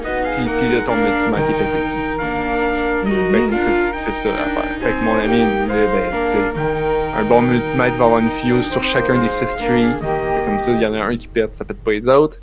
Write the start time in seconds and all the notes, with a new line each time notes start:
0.00 B3 D#4 F#4 D#5
0.23 G#4 F5
0.45 A#3 A#4 F#5
0.68 G#3
0.87 A#3 D4 F5
1.32 D#3 D#4 G5
2.18 A#3 D4 F5
3.05 D#4 F#4 D#5
3.49 D4 F4 F5
3.92 D#4 G5
4.36 D4
4.80 C4 C5 G#5
5.23 A#3 G4 G5
5.68 G#3 C5 F5
6.11 A#3 D4 A#4
6.53 D#3 D#4 G5
8.27 D#4
8.49 D4
8.70 C4 C5
8.92 A#3
9.14 G#3 F5
9.59 A#3 D4 A#4
9.79 G#4
10.00 D#3 A#3 G4 D#5